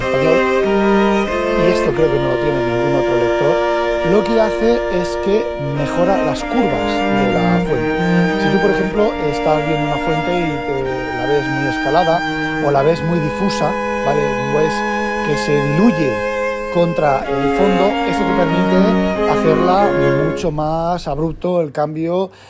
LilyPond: <<
  \new Staff \with { instrumentName = "violin" } { \time 4/4 \tempo 4 = 94 dis''2. d''4~ | d''1~ | d''4 dis''4 f''2 | g''2 f''2~ |
f''4 g''2. | gis''1~ | gis''2. f''4~ | f''4 dis''2 cis''4 | }
  \new Staff \with { instrumentName = "violin" } { \time 4/4 c''4 ais'4 c''4 ais'4~ | ais'1~ | ais'4. a'8 ais'2~ | ais'1~ |
ais'1 | b'1 | c''2. gis'4 | ais'2 gis'8 fis'8 f'4 | }
  \new Staff \with { instrumentName = "viola" } { \time 4/4 g'2 f'2~ | f'1~ | f'4 dis'4 d'2 | dis'2 d'2~ |
d'4 dis'2.~ | dis'1~ | dis'2. cis'4~ | cis'2 c'4 gis4 | }
  \new Staff \with { instrumentName = "cello" } { \time 4/4 c'4 g4 a4 ais4~ | ais1~ | ais4 c'4 ais8 gis8 g8 f8 | dis8 f8 g8 dis8 ais2~ |
ais4 dis'2 dis4 | gis1~ | gis2. cis'8 c'8 | ais8 gis8 fis4 gis4 cis4 | }
>>